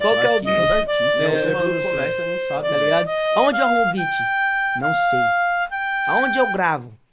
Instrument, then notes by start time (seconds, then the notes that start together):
clarinet
0.00 D5
0.44 D#5
0.86 D5
1.33 C5
2.62 D5
3.05 D#5
3.51 F5
3.96 G5
4.81 F5
5.70 G5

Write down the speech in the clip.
Qual eu que é o- que todo artista, É, não, é maluco começa, não sabe, Tá velho. ligado? Aonde eu arrumo o beat? Não sei. Aonde eu gravo?